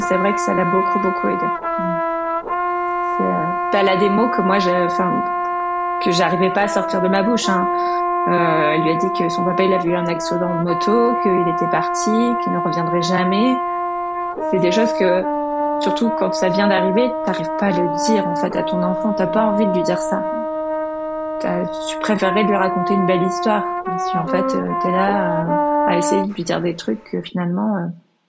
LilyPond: \new Staff \with { instrumentName = "trombone" } { \time 4/4 \tempo 4 = 73 f'2 e'4 f'4~ | f'1 | e'4 f'2. | e'4 f'2.~ |
f'4. dis'4 d'4 dis'8~ | dis'4. d'4 dis'4.~ | dis'2. f'4~ | f'4 fis'8 c'8 f'8 dis'8 d'4 | }